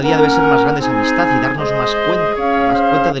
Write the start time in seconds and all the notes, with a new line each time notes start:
0.00 A#3 C#4 A#4 F#5
0.77 C4 D#4 G#4 G#5
1.57 G#3 G#4 C5 D#5
2.35 C#4 C#5 F5
2.73 C5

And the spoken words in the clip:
día debe ser más grande esa amistad y darnos más, cuenta de